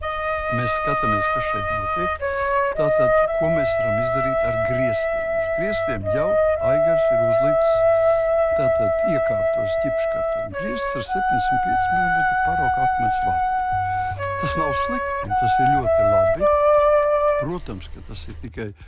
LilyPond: \new Staff \with { instrumentName = "flute" } { \time 4/4 \tempo 4 = 110 dis''1 | cis''4 dis''4 e''2~ | e''2. dis''4 | e''1~ |
e''2.~ e''16 cis''8.~ | cis''16 fis''2.~ fis''8.~ | fis''2 cis''2 | fis''4 e''4 d''2 | }